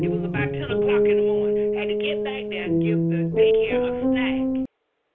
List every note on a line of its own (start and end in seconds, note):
0.00 0.33 F3
0.34 0.68 C#3
0.69 2.65 G#3
2.65 3.32 E3
3.34 3.67 A3
3.69 4.01 B3
4.01 4.65 C4